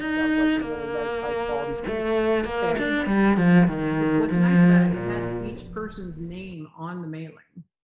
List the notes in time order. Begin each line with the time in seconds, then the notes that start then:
0.00 D#4
0.60 A#3
1.87 A3
2.44 A#3
2.78 D4
3.06 G3
3.37 F3
3.67 D#3
4.30 F3
4.92 A#2